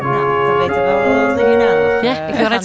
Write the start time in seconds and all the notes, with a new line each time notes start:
0.00 C#3 F4 G#4 C#5
0.66 C#4 G#4 C#5 F5
1.04 C4
1.36 A#3 A#4 F#5